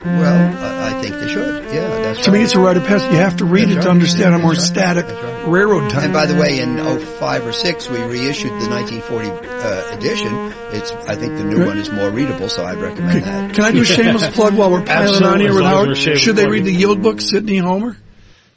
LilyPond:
\new Staff \with { instrumentName = "cello" } { \time 4/4 \tempo 4 = 111 f4 c'4 d'4 a4 | b4 c'4 f2~ | f4 ais4. gis8 fis8 f8 | dis4 ais4. b8 ais8 gis8~ |
gis8 ais4 b8 ais8 gis4 ais8~ | ais8 dis4 dis'8 d'8 c'8 ais8 gis8 | f8 g8 gis8 ais8 gis8 g8 gis8 c'8 | f8 dis8 cis4 dis4 gis,4 | }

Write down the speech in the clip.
Well, I, I, think they should. Yeah, that's to right. me, it's a rite of passage. You have to read that's it right. to understand yeah, a more right. static right. railroad time. And by the way, in 05 or 6, we reissued the 1940 uh, edition. It's I think the new Right. one is more readable, so I'd recommend Okay. that. Can I do a shameless plug while we're piling Absolutely, on here as with Howard? Should they plugging. read the yield book, Sidney Homer?